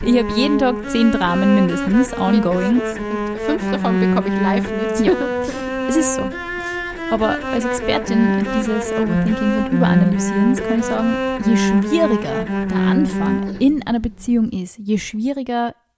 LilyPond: \new Staff \with { instrumentName = "cello" } { \time 4/4 \tempo 4 = 142 gis2 cis'4 c'4 | cis'8 b8 ais4 b8 a8 gis4 | a8 g8 fis4 g4 a4 | b4 c'2 f'4~ |
f'8 e'8 d'8 c'8 b8 a8 g4 | c'8 ais8 a8 f8 c'4 f4 | g4 a8 b8 c'4 g4 | gis4 a8 g8 fis4 g4 | }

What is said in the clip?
ich habe jeden Tag zehn Dramen mindestens ongoing. Mindestens. Und fünf davon bekomme ich live mit. Ja, es ist so. Aber als Expertin dieses Overthinkings und Überanalysierens kann ich sagen, je schwieriger der Anfang in einer Beziehung ist, je schwieriger